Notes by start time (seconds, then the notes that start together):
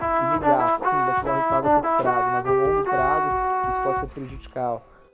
0.00 E4
0.41 D4
0.59 E4
0.84 F#4
1.25 E4
1.63 D4
1.83 E4
2.05 F#4
2.45 G4
2.85 F#4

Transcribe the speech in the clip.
imediato. Sim, vai te dar um resultado a curto prazo, mas a longo prazo isso pode ser prejudicial.